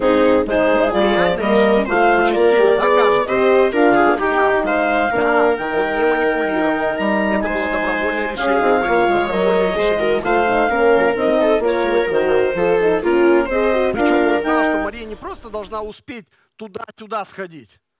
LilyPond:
<<
  \new Staff \with { instrumentName = "clarinet" } { \time 4/4 \tempo 4 = 129 gis'4 c''4 d''4 dis''4 | f''4 d''2 dis''4 | f''4 g''4 f''2 | g''2. ais''4 |
gis''2 f''2 | dis''2 f''2 | dis''4 cis''4 c''2 | ais'4 dis''4 f''4 g''4 | }
  \new Staff \with { instrumentName = "viola" } { \time 4/4 dis'4 gis'2 ais'4 | c''4 ais'4 d''4 c''4 | ais'8 gis'8 g'4 c''4 ais'4~ | ais'1 |
c''2 gis'4 cis''4~ | cis''4 c''8 ais'8 c''4 ais'4~ | ais'8 a'8 ais'2 a'4 | f'4 c''4 ais'2 | }
  \new Staff \with { instrumentName = "horn" } { \time 4/4 c'4 dis'4 f'4 ais4 | f'4. g'8 gis'4 g'4 | f'4 dis'2 d'4 | dis'1~ |
dis'2 cis'8 dis'8 f'4 | ais'4 gis'8 fis'8 f'8 dis'8 cis'4 | dis'4 f'4 fis'4 f'8 dis'8 | cis'4 gis'8 fis'8 f'4 dis'4 | }
  \new Staff \with { instrumentName = "bassoon" } { \time 4/4 gis,4 gis4 g8 f8 g4 | a4 ais4 b4 c'4 | d'4 dis'4 gis4 ais4 | dis2 dis'4 g4 |
gis2 cis'8 c'8 ais8 gis8 | fis4 gis4 a4 ais4 | c'4 ais4 dis4 f4 | ais4 c'4 d'4 dis'4 | }
>>